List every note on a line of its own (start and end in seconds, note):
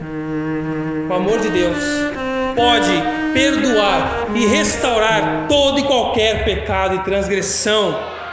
0.00 1.28 D#3
1.31 1.71 D#4
1.71 2.13 D4
2.14 2.56 C4
2.57 3.00 D4
3.00 3.63 D#4
3.65 3.86 D4
3.86 4.06 C4
4.06 4.26 A#3
4.26 4.69 G#3
4.70 5.09 A#3
5.09 5.52 D#3